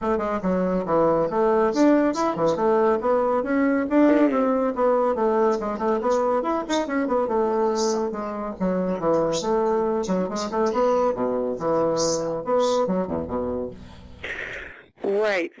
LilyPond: \new Staff \with { instrumentName = "bassoon" } { \time 4/4 \tempo 4 = 140 a8 gis8 fis4 e4 a4 | d'4 e'8 e8 a4 b4 | cis'4 d'4 c'4 b4 | a4 gis8 a8 b4 e'8 dis'8 |
cis'8 b8 a2 gis4 | fis4 e4 a4. fis8 | gis8 a8 b4 b,4 e4~ | e4 b4 fis8 e,8 b,4 | }